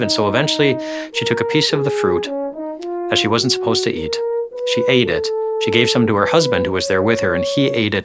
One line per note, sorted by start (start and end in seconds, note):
0.00 1.12 D#4
1.12 1.68 A#4
1.68 2.24 G#4
2.24 2.52 C#4
2.52 2.78 D#4
2.78 3.34 F4
3.35 3.91 F#4
3.94 4.50 A#4
4.51 5.01 B4
5.01 6.14 A4
6.17 6.73 B4
6.75 7.84 C#5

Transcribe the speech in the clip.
And so eventually she took a piece of the fruit that she wasn't supposed to eat She ate it. She gave some to her husband who was there with her, and he ate it